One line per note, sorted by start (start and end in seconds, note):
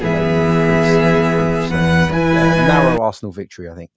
0.00 1.69 E3
0.00 2.11 B3
0.00 1.69 G#4
0.00 1.69 E5
1.69 2.10 E2
1.69 2.97 B4
1.69 2.11 F#5
2.10 2.95 E3
2.10 2.55 E4
2.10 2.96 G#5
2.55 2.97 D#4